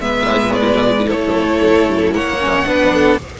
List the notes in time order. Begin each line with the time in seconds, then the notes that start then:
0.00 G#3 B3 B4 E5
0.54 D5
1.05 A3 E4 A4 C#5
2.11 A#3 C#5 F#5
2.39 C#4
2.65 B3 D4 B4
2.94 A4